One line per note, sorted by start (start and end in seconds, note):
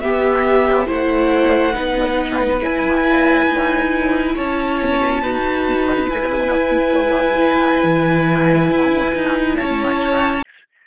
0.00 0.88 B3
0.00 0.86 B3
0.00 0.87 G4
0.00 0.87 E5
0.86 1.76 A3
0.86 1.72 E4
0.86 1.73 C5
0.86 2.63 F#5
1.72 2.61 B3
1.72 2.59 D#4
1.72 4.34 B4
2.61 5.21 E4
2.61 3.47 E4
2.61 4.36 G#5
3.47 4.34 D#4
4.35 5.22 C#4
4.35 5.22 C#5
4.35 6.09 A5
5.21 6.09 D#4
5.21 6.08 F#4
5.21 9.57 B4
6.08 10.43 E4
6.08 7.83 E4
6.08 9.57 G#5
7.83 8.70 E3
8.70 9.14 E4
9.14 9.58 D#4
9.57 10.43 C#4
9.57 10.43 C#5
9.57 10.43 A5